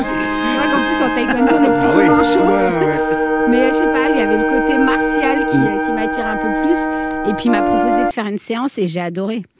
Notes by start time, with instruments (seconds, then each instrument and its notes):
0.00 bassoon G#3, clarinet D#4, oboe C5, flute G#5
1.35 bassoon A#3, clarinet D4, oboe A#4, flute F5
2.71 bassoon D#3, clarinet D#4, flute G5
6.13 bassoon D#4
7.43 bassoon D4, clarinet F4, flute F5